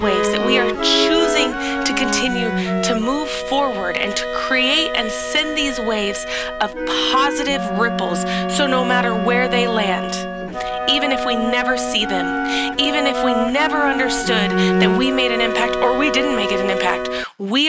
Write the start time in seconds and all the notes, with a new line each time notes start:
0.00 G#3 G#4 B4 D#5
0.38 F#4 A#4
0.73 C#4 E4 G#4 E5
1.14 B3 D#4
1.49 A#3 C#4 C#5 F#5
1.88 G#3
2.25 F#3 F#4 B4
2.63 A#4 E5
2.99 B3 B4 D#5
6.73 D#4 F#4 B4
7.47 F#3 A#3 C#5
10.51 B3 D#5
11.98 A#3 C#4 F#5
12.74 B3 D#5
13.12 E5
13.49 A#3 C#4 F#5
14.23 F#3 F#4 A#4
14.98 B3 B4 D#5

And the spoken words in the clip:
waves, that we are choosing to continue to move forward and to create and send these waves of positive ripples. So no matter where they land, even if we never see them, even if we never understood that we made an impact or we didn't make it an impact, we